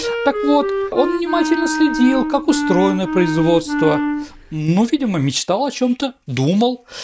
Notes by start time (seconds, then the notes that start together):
0.00 A#4
0.30 G#4
0.59 G4
0.92 F4
1.22 D#4
2.44 D4
3.00 D#4
3.65 D4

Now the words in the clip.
Так вот, он внимательно следил, как устроено производство. Ну, видимо, мечтал о чем-то, думал.